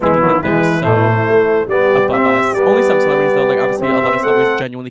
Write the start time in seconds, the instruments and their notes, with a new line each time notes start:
0.00 tuba E3, trombone G#3, horn B3, trumpet E4
0.20 tuba D#3, trombone F#3
0.40 tuba E3, trombone G#3, horn E4, trumpet B4
0.82 tuba A2, trombone A3, trumpet C5
1.28 tuba A3
1.66 tuba G3, trombone B3, horn G4, trumpet D5
2.10 tuba C4, trombone C4, trumpet E5
2.52 tuba G3, trombone B3, trumpet D5
3.78 tuba C4, trombone C4, trumpet E5
4.02 tuba B3
4.22 tuba A3, horn A4, trumpet F#5